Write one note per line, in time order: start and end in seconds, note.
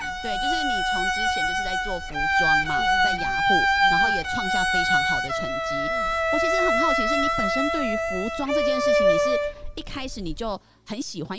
0.00 2.11 F#5
2.13 2.65 G5
2.65 3.18 F#5
3.18 4.23 G5
4.23 5.29 F#5
5.29 8.44 E5
8.47 9.53 D5